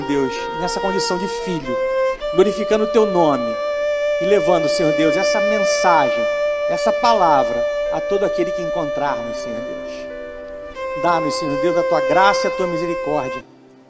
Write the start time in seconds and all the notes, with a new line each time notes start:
0.00 A#4
1.64 C5
2.20 D5
10.74 C5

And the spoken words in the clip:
Deus, nessa condição de filho glorificando o teu nome e levando, Senhor Deus, essa mensagem, essa palavra a todo aquele que encontrarmos, Senhor Deus. Dá-nos, Senhor Deus, a tua graça e a tua misericórdia.